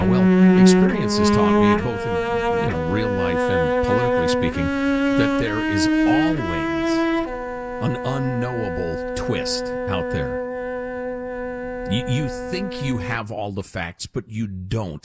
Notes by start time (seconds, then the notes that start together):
0.00 F#3
0.91 G#3
1.79 A#3
2.71 B3
4.53 C#4
5.44 D#4
6.37 E4
7.25 B3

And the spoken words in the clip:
Well, experience has taught me, both in you know real life and politically speaking, that there is always an unknowable twist out there. You, you think you have all the facts, but you don't.